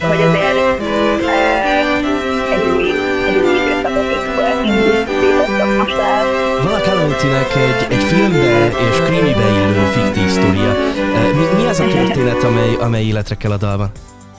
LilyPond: <<
  \new Staff \with { instrumentName = "violin" } { \time 4/4 \tempo 4 = 148 e''2 d''4 f''4 | g''4 e''2 g''4~ | g''8 f''4 e''2 f''8~ | f''8 g''2 e''4.~ |
e''8 d''4 e''4 f''4 g''8~ | g''8 f''4 e''4 d''4. | e''4 fis''8 e''8 d''4 b'4 | cis''2 b'2 | }
  \new Staff \with { instrumentName = "violin" } { \time 4/4 b'4 c''4 b'4 c''4 | d''4 g'2.~ | g'2.~ g'8 a'8~ | a'8 g'4 b'4 c''4.~ |
c''8 d''4 c''2 b'8~ | b'8 a'8 b'8 c''4. b'4~ | b'4 ais'4 fis'4 b'4~ | b'4 ais'4 fis'2 | }
  \new Staff \with { instrumentName = "viola" } { \time 4/4 g'2 e'2 | d'4. c'4. d'4~ | d'4. c'2~ c'8~ | c'8 d'4 g'2~ g'8~ |
g'2~ g'8 a'4 d'8 | e'8 f'4 g'4 a'8 g'8 d'8 | cis'8 b8 cis'4 b8 cis'8 d'4 | g'4 fis'8 e'8 d'2 | }
  \new Staff \with { instrumentName = "cello" } { \time 4/4 e4 c'4 gis4 a4 | b4 c'2 b4~ | b4. c'4 b4 a8~ | a8 b4 g4 c'4.~ |
c'8 b4 c'8 b8 a4 g8~ | g8 d4 c8 e8 f8 g4~ | g8 g,8 fis4 b8 a8 g8 fis8 | e4 fis4 b2 | }
>>